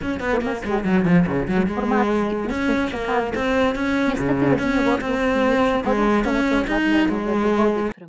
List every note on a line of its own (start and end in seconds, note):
0.01 0.20 C#4
0.20 0.41 B3
0.41 0.62 A#3
0.65 0.84 G#3
0.84 1.05 F#3
1.05 1.26 F3
1.27 1.47 C#3
1.48 1.66 F#3
1.66 2.49 G#3
2.49 2.91 C#4
2.91 3.33 A#3
3.34 3.75 C4
3.75 4.16 C#4
4.18 4.58 C#3
4.58 4.99 C#4
5.00 5.84 C4
5.84 6.24 G#3
6.24 6.66 C#4
6.67 7.08 D#4
7.08 7.92 G#3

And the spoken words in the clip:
jakichś domysłów, anonimowych informacji, ustnych przekazów– Niestety rodzinie Wardów nie przychodzą z pomocą żadne nowe dowody, które